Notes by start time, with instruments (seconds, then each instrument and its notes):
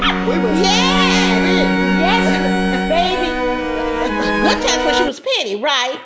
0.00 cello F#3, viola C#4, violin A#4 F#5
3.07 cello B3, viola D#4, violin B4
3.59 cello A#3
4.07 cello G#3, violin G#5
4.57 cello B3, violin A#4
4.63 violin F#5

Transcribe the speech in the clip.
We was yes, yes, baby. Good times when she was Penny, right?